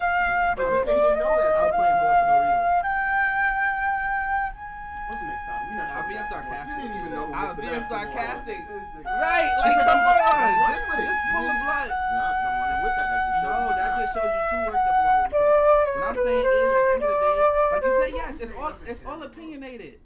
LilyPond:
\new Staff \with { instrumentName = "flute" } { \time 4/4 \tempo 4 = 106 f''4 c''8 d''8 dis''4 f''4~ | f''4 g''2. | gis''1~ | gis''1 |
fis''4 f''4 a''4 gis''4~ | gis''4 fis''2.~ | fis''4 e''4 fis''4 d''4 | cis''8 b'8 c''4 d''4. c''8 | }